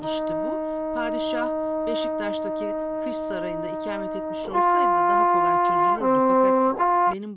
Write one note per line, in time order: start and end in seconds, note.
0.00 4.50 D#4
4.53 6.00 F4
6.00 6.75 C4
6.78 7.14 F4